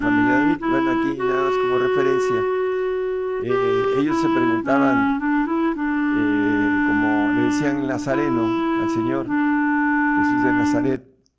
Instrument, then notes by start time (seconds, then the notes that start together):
clarinet
0.00 D4
0.58 E4
1.15 F#4
3.46 G4
4.06 E4
4.63 C#4
5.19 D4
5.45 E4
5.75 D4
8.09 E4
9.25 D4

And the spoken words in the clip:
familia de David. Bueno, aquí nada más como referencia. Eh, ellos se preguntaban, eh, como le decían el nazareno al Señor, Jesús de Nazaret.